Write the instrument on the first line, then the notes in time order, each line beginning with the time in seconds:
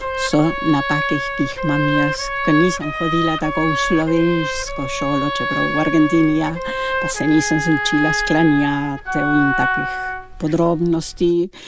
oboe
0.00 C5
0.30 C#5
1.56 C5
2.17 C#5
2.80 D#5
3.41 C#5
4.06 C5
4.66 C#5
6.55 C5
7.14 G#4
9.05 F#4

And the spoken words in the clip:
So napake, ki jih imam jaz, ker nisem hodila tako v slovensko šolo, čeprav v Argentini, ja, pa se nisem zaučila sklanjatev in takih podrobnosti